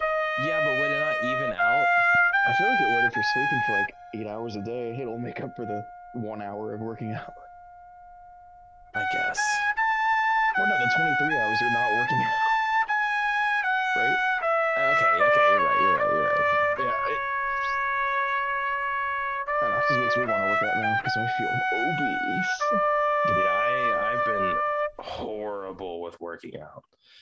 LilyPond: \new Staff \with { instrumentName = "trumpet" } { \time 4/4 \tempo 4 = 77 dis''2 f''4 g''4 | gis''4 f''2.~ | f''2.~ f''8 fis''8 | gis''8 a''4 fis''4 gis''4 a''8~ |
a''8 gis''4 fis''4 e''4 d''8 | cis''8 d''4 cis''2~ cis''8~ | cis''4 d''4 e''8 fis''16 g''16 fis''4~ | fis''4 d''2. | }